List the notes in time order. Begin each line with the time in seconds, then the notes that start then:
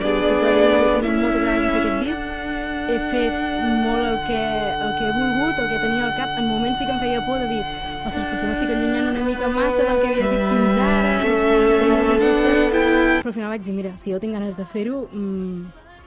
0.00 B3 D4 G#4 D5
1.02 C#4 E4 A4 E5
2.03 D4 F#5
4.08 D3
8.11 D4
9.17 B3 B4
10.18 G3 E5
11.19 A3 C#4 A4
12.19 B3 D4 F#5
12.71 E4 G5